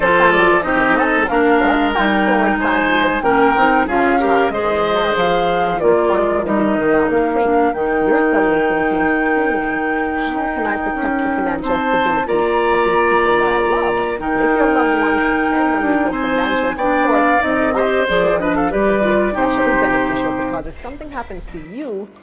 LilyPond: <<
  \new Staff \with { instrumentName = "flute" } { \time 4/4 \tempo 4 = 93 c''8 d''8 dis''4 f''4 g''4 | gis''4 g''4 f''4 dis''4 | f''4 d''4 dis''4 f''4 | g''1~ |
g''2 a''4 ais''4~ | ais''2 g''2~ | g''4 gis''4 g''8 f''8 dis''4 | d''8 dis''16 f''16 d''4 c''2 | }
  \new Staff \with { instrumentName = "oboe" } { \time 4/4 a'4 g'8 a'8 ais'2 | c''4 ais'4 gis'8 ais'8 c''4~ | c''4 ais'2.~ | ais'1~ |
ais'2 c''4 d''4~ | d''2 ais'2~ | ais'4 c''4 d''4. c''8~ | c''8 b'16 a'16 b'4 g'2 | }
  \new Staff \with { instrumentName = "clarinet" } { \time 4/4 f'4 dis'4 d'4 dis'4~ | dis'4 cis'8 dis'8 f'8 g'8 gis'4~ | gis'4 f'4 dis'4. d'8 | dis'1~ |
dis'2. f'4~ | f'2 dis'2~ | dis'2 d'4 dis'8 g'8 | gis'8 d'8 g'8 f'8 dis'2 | }
  \new Staff \with { instrumentName = "bassoon" } { \time 4/4 f4 c'4 ais8 gis8 g4 | gis4 ais8 c'8 cis'4 gis4 | f4 ais8 gis8 g8 dis8 ais4 | dis1 |
dis'4 cis'4 c'4 ais4~ | ais2 dis2 | dis'8 d'8 c'4 b4 c'4 | f4 g4 c2 | }
>>